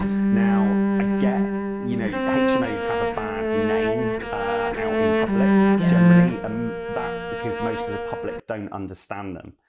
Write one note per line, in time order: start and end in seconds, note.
0.00 2.06 G3
2.12 2.64 C4
2.64 3.15 A#3
3.15 4.21 A3
4.22 4.74 A#3
4.75 5.27 A3
5.27 5.78 G3
5.78 6.29 F3
6.29 8.39 A#3